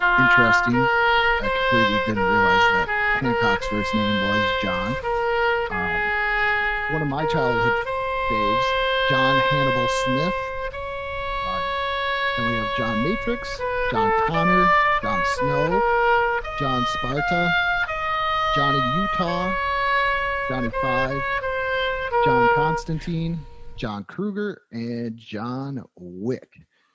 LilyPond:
\new Staff \with { instrumentName = "oboe" } { \time 4/4 \tempo 4 = 84 f'4 ais'4 c''4 ais'4 | gis'8 ais'8 c''2 ais'4 | gis'2 ais'4 c''4~ | c''2. cis''4~ |
cis''2. b'8 a'8 | d''4 cis''8 b'8 ais'4 dis''4 | f''4 dis''2 cis''4~ | cis''4 c''8 cis''8 c''4 ais'4 | }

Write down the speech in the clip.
interesting. I completely didn't realize that Hancock's first name was John. Um, one of my childhood faves, John Hannibal Smith. Uh, Then we have John Matrix, John Connor, Jon Snow, John Sparta, Johnny Utah, Johnny Five, John Constantine, John Kruger, and John Wick.